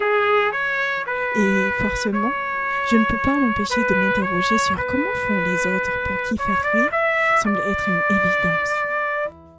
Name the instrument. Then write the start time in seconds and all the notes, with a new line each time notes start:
trumpet
0.00 G#4
0.52 C#5
1.06 B4
2.12 C#5
3.70 B4
4.22 C#5
4.77 B4
6.38 C#5
6.63 D5
6.91 E5
7.45 D5